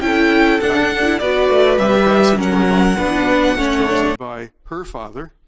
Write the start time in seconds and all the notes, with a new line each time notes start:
0.00 C#4 E4 A4 G5
0.60 D4 F#5
1.04 E4
1.19 B3 F#4 B4 D5
1.49 A3
1.77 G3 G4 E5
2.36 F#3 C#4 A#4 F#5
2.97 B3 D4 B4
3.55 A3 C#4 C#5
3.88 D4